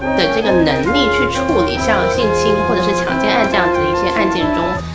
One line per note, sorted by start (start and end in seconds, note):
0.00 0.22 C4
0.00 0.24 D#4
0.00 0.43 C#5
0.00 0.41 G5
0.22 0.43 A#3
0.22 0.42 C#4
0.41 0.87 C4
0.41 0.84 D#4
0.41 0.63 C5
0.41 0.63 G#5
0.63 0.85 A#4
0.63 0.85 G5
0.84 1.33 C#4
0.84 1.72 F4
0.84 1.32 G#4
0.84 1.29 F5
1.32 1.52 C4
1.32 1.76 C#5
1.32 2.19 G5
1.52 1.74 A#3
1.75 1.97 C4
1.75 2.18 E4
1.75 4.37 C5
1.98 2.20 A#3
2.18 2.42 G#3
2.18 3.05 F4
2.18 3.07 G#5
2.42 2.64 G3
2.64 3.07 F3
3.07 3.51 C4
3.07 3.51 E4
3.07 3.52 G5
3.51 4.16 F4
3.51 4.39 F4
3.51 3.74 A5
3.74 3.93 G5
3.93 4.80 A5
4.16 4.37 E4
4.37 4.59 D4
4.37 4.80 E4
4.37 4.80 E5
4.62 4.80 C#4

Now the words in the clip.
的这个能力去处理像性侵或者是强奸案这样子的一些案件中，